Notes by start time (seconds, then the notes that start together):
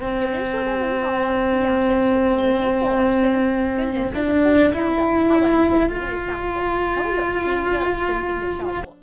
0.00 C4
4.14 D4
4.73 E4
5.89 F4